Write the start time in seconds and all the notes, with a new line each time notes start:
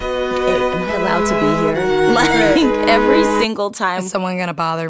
0.00 B3 F#4 B4 D#5
0.87 G#3 G#4 E5
1.73 D#3 F#4 A#4 F#5
2.17 E4
2.60 G#3 D#4 G#4 B4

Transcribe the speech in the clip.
"Eh, am I allowed to be here like every single time Is someone gonna bother